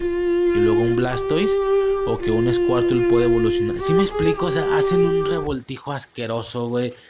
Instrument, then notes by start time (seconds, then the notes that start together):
viola
0.00 F4
1.10 G4
2.19 F4
3.79 G4
4.11 G#4
4.35 G4